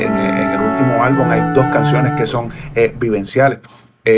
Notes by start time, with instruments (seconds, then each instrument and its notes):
0.00 double bass G3, clarinet C#4, trumpet A4, flute E5
0.60 double bass F#3
1.14 double bass E3, clarinet D4, flute F#5
1.72 double bass D3